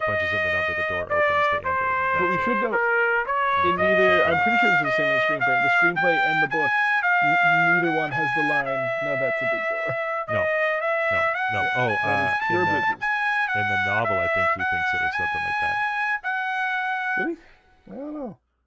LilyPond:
\new Staff \with { instrumentName = "trumpet" } { \time 4/4 \tempo 4 = 111 dis''2 d''4 c''4~ | c''4 ais'4 cis''4 dis''4 | f''4 dis''4 f''4 g''4 | gis''4 f''4. fis''8 gis''4 |
e''2. dis''4 | e''4 fis''4 gis''4 a''4 | gis''4 fis''4 e''4 fis''4 | gis''2 fis''2 | }